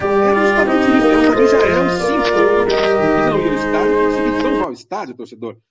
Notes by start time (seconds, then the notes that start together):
0.00 G3 G4 D5
0.33 F4
0.65 C4 D#4 D#5
1.01 A#3
1.33 A3 F4 C5
1.66 F3
1.98 A#3 A#4 D5
2.33 G#3
2.67 G3 G4 D#5
2.99 D#3
3.31 G#3 D#4 G#4 C5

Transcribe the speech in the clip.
era justamente isso. Ela também já é um sintoma de que não ia ao estádio, porque é o seguinte, não vá ao estádio, torcedor,